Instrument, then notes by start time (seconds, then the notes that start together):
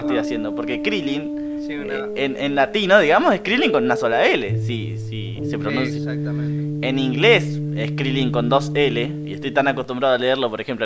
tuba
0.00 D4
1.77 G#3
3.56 A3
4.47 A2
5.36 D3